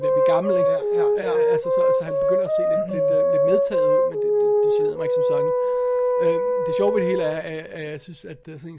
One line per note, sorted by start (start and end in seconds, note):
0.00 0.41 C5
0.41 0.78 C#5
0.78 1.20 G#4
1.22 1.62 A#4
1.62 2.04 C5
2.05 2.45 C#5
2.45 2.86 D#5
2.88 3.70 C#5
3.70 4.11 C5
4.11 4.93 G#4
4.95 7.44 B4